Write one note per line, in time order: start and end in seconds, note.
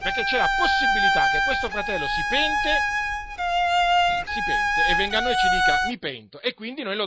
0.00 1.69 G5
1.71 3.38 G#5
3.38 4.22 F5
4.26 5.09 G#5
5.09 5.91 F#5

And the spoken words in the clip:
Perché c'è la possibilità che questo fratello si pente si pente e venga a noi e ci dica mi pento e quindi noi lo